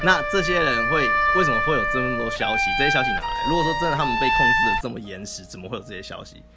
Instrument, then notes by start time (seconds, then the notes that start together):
oboe
0.00 D5
2.39 G5
3.21 A#5
4.00 A5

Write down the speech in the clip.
那这些人会为什么会有这么多消息？这些消息哪来？如果说真的他们被控制的这么严实，怎么会有这些消息？